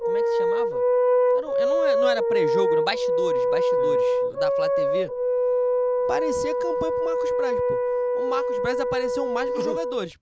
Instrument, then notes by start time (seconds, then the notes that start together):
horn
0.00 A#4
0.71 B4
1.45 C#5
2.17 A#4
2.90 B4
4.34 C#5
5.07 B4